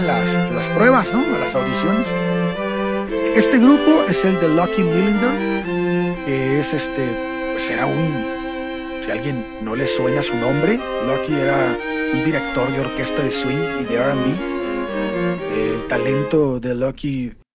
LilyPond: <<
  \new Staff \with { instrumentName = "violin" } { \time 4/4 \tempo 4 = 117 f''4 g''4 f''4 e''4 | d''2 c''4 d''4 | e''4. f''4 g''8 a''4 | g''1~ |
g''2. c''4 | f''4 dis''4 f''4 g''4 | f''4 dis''4 f''4 dis''4 | cis''2. c''4 | }
  \new Staff \with { instrumentName = "violin" } { \time 4/4 c''2~ c''8 b'8 c''4~ | c''4 b'4 a'4 g'4~ | g'4 a'4 ais'4 c''4~ | c''1~ |
c''2. a'4 | ais'4 c''4 ais'2~ | ais'4. gis'2 fis'8 | f'4 dis'8 f'8 g'4 gis'4 | }
  \new Staff \with { instrumentName = "viola" } { \time 4/4 a'4 g'4 f'4 g'4 | a'4 g'4 e'4 d'4 | c'2 d'8 e'8 f'4 | e'1~ |
e'2. f'4~ | f'4 g'4 f'4 dis'4 | cis'4 dis'4 cis'4 c'4 | cis'8 c'8 ais4 dis'2 | }
  \new Staff \with { instrumentName = "cello" } { \time 4/4 f4 e4 a4 g4 | f4 g4 a4 b4 | c'4 a4 g4 f4 | c'1~ |
c'2. f'16 dis'8. | d'4 c'4 d'4 dis'4 | ais4 c'4 cis'4 gis4 | ais8 gis8 g8 f8 dis4 gis4 | }
>>